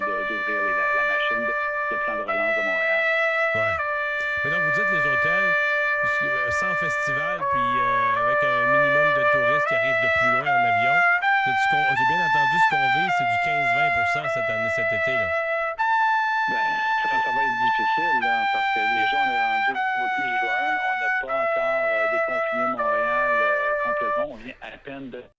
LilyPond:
\new Staff \with { instrumentName = "trumpet" } { \time 4/4 \tempo 4 = 79 d''2. e''4~ | e''4 d''2.~ | d''4.~ d''16 cis''4 d''4~ d''16~ | d''8. e''4 f''4 g''4 a''16~ |
a''8. g''8 f''4. e''4~ e''16~ | e''8. a''2.~ a''16 | g''2 fis''2 | e''2 d''2 | }